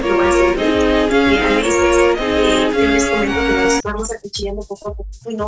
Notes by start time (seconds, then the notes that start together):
0.00 A#3 F4 A#4 C#5
0.55 C4 D#4 G#4 D#5
1.09 C#4 F5
1.35 C4 D#4
1.61 A#3 F4 A#4 C#5
2.14 C4 G#4 D#5
2.20 D#4
2.72 C#4 F5
3.26 A#3 A#4 F#5